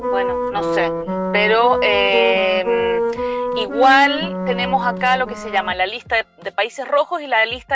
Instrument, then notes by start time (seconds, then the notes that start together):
bassoon
0.00 B3
0.53 E3
1.05 F#3
1.59 B3
2.10 A#3
2.34 G#3
2.64 A#3
3.14 B3
3.68 C#4
4.20 F#3
5.24 G#3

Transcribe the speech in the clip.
Bueno, no sé pero eh, igual tenemos acá lo que se llama la lista de, países rojos y la lista